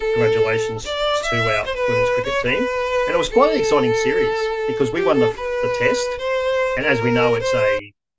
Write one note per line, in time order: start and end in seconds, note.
0.00 0.80 A4
0.85 1.22 D5
1.22 1.63 E5
1.65 1.74 C5
1.74 2.24 B4
2.24 2.44 C#5
2.45 3.27 B4
3.31 4.95 A4
4.96 5.13 G4
5.13 5.33 A4
5.36 6.18 B4
6.18 6.80 C5
6.80 7.40 A#4
7.40 7.79 C5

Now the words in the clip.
Congratulations to our women's cricket team. And it was quite an exciting series because we won the the test, and as we know, it's a